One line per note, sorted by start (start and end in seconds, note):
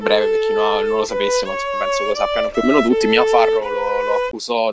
0.00 1.08 A4
1.09 1.45 B4
1.45 2.14 C#5
2.14 2.50 D5
2.54 2.89 E5
2.89 3.62 A4
3.63 4.31 B4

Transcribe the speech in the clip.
breve per chi non, non lo sapesse, ma penso lo sappiano più o meno tutti. Mia Farro lo, lo accusò